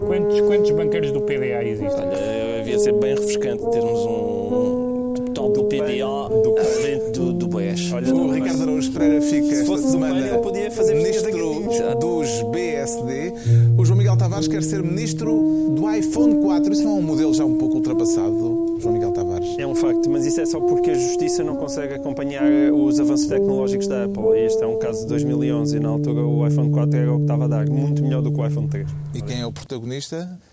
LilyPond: \new Staff \with { instrumentName = "tuba" } { \time 4/4 \tempo 4 = 67 gis2 cis'4 gis4 | ais4 b4 gis4 a4 | f4 c'4 d'4 c'8 ais8 | a4 ais2 ais,4 |
dis4 dis'4 d'4 dis'4 | e'4 f'4 e'4 f'4 | cis'4 d'4 g4 a4 | d1 | }